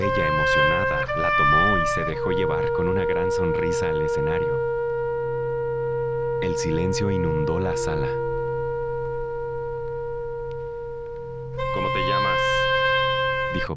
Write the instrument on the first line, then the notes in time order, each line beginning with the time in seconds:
oboe
0.00 C5
1.07 D5
2.12 A#4
11.57 C5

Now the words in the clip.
ella, emocionada, la tomó y se dejó llevar con una gran sonrisa al escenario. El silencio inundó la sala. ¿Cómo te llamas? Dijo